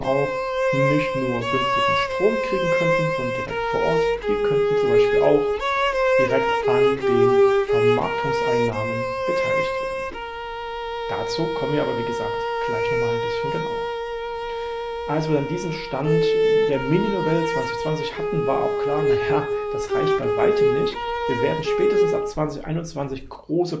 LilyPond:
\new Staff \with { instrumentName = "violin" } { \time 4/4 \tempo 4 = 86 c''2 cis''4 c''4~ | c''4 ais'4 gis'2 | cis''8 c''8 ais'8 gis'8 g'4 gis'8 ais'8~ | ais'8 c''2 ais'4.~ |
ais'1~ | ais'2. a'4 | ais'2 gis'2~ | gis'8 g'8 gis'4 ais'4 gis'4 | }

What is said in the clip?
auch nicht nur günstigen Strom kriegen könnten von direkt vor Ort, die könnten zum Beispiel auch direkt an den Vermarktungseinnahmen beteiligt werden. Dazu kommen wir aber, wie gesagt, gleich nochmal ein bisschen genauer. Als wir dann diesen Stand der Mini-Novelle 2020 hatten, war auch klar, naja, das reicht bei weitem nicht. Wir werden spätestens ab 2021 große